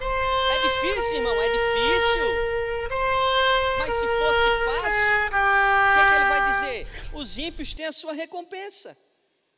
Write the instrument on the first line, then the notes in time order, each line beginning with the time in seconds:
oboe
0.00 C5
0.95 A#4
2.89 C5
3.87 A#4
4.82 G#4
5.31 G4